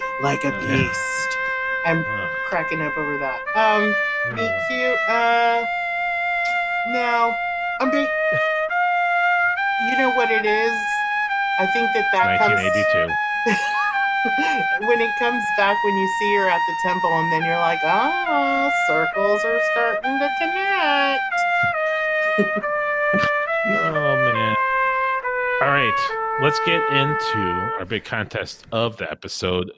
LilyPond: \new Staff \with { instrumentName = "trumpet" } { \time 4/4 \tempo 4 = 69 c''1 | d''4 e''4 f''2~ | f''4 dis''4 f''4 g''4 | gis''4 g''4 f''8 dis''8 gis''4 |
g''4 gis''4 ais''2 | g''4 f''4 dis''4 g''4~ | g''8 f''8 dis''4 d''4 e''8 d''8 | c''4 b'8 cis''8 a'2 | }